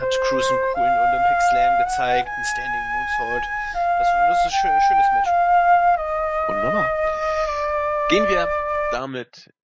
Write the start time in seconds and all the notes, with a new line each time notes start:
0.00 C5
0.74 F5
1.85 F#5
2.24 G#5
3.74 F5
4.50 G5
5.25 F5
5.97 D#5
7.46 D5